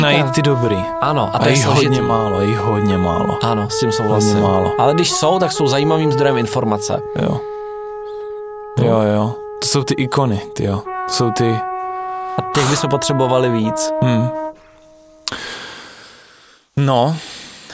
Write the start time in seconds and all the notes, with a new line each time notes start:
0.00 E4
1.83 G#4
3.68 A4
4.13 G#4
5.09 F#4
5.55 G#4
6.00 A4
6.46 G#4
10.84 F#4
12.70 E4
13.62 D#4